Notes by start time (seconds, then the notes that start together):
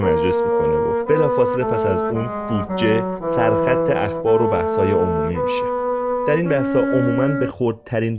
0.00 A#3
1.05 B3
1.59 A3
2.13 G#3
2.67 F#3
3.19 E3
4.24 A3
5.33 B3
6.43 C#4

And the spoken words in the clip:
مجلس می‌کنه و بلافاصله پس از اون بودجه سرخط اخبار و بحث‌های عمومی میشه. در این بحث ها عموما به خردترین